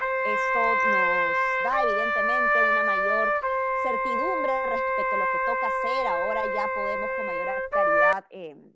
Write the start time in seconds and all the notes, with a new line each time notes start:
0.00 C5
1.72 D5
3.42 C5
7.72 D5